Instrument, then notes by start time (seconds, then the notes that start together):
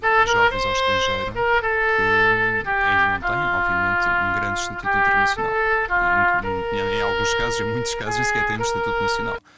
oboe
0.02 A4
0.26 A#4
0.50 C5
1.35 A#4
1.62 A4
2.64 G4
3.22 F4
4.83 G4
5.36 A4
5.88 F4
6.43 A#4
8.05 G#4
8.58 A#4